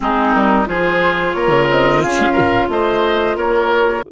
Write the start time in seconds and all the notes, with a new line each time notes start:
0.00 G#3 C4 D#4 G#4
0.33 G3 A#4
0.65 F3 F4 G#4 C5
1.32 A#3 A#4 C#5
1.70 C4 D#5
2.01 C#4 G#4 F5
2.32 A#4
2.68 A3 C5 D#5
3.36 A#3 A#4 C#5